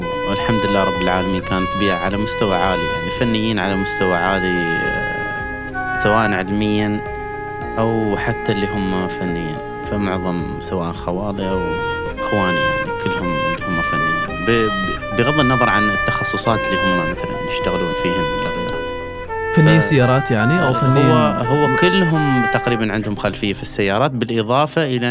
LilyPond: \new Staff \with { instrumentName = "oboe" } { \time 4/4 \tempo 4 = 84 b'2 cis''4 b'4~ | b'4 gis'2. | fis'4 gis'2.~ | gis'1 |
ais'4 c''4 ais'8 c''8 d''4 | dis''4 d''2 c''4 | b'2. a'4 | g'8 f'8 e'4 a'4 g'4 | }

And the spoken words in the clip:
والحمد لله رب العالمين كانت بيئة على مستوى عالي يعني فنيين على مستوى عالي أه، سواء علميا أو حتى اللي هم فنيين فمعظم سواء خوالي أو إخواني يعني كلهم اللي هم فنيين. بغض النظر عن التخصصات اللي هم مثلا يشتغلون فيهن ولا غيره فنيين سيارات يعني أو فنيين هو هو كلهم تقريبا عندهم خلفية في السيارات بالإضافة إلى